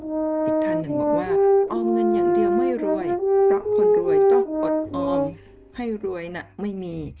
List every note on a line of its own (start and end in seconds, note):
0.00 0.85 D#4
0.87 1.25 D4
1.25 1.68 G4
1.70 2.76 F4
2.76 2.98 D#4
2.99 3.18 F4
3.18 3.60 G4
3.62 4.03 G#4
4.03 4.45 G4
4.45 4.88 D#4
4.91 5.33 C#4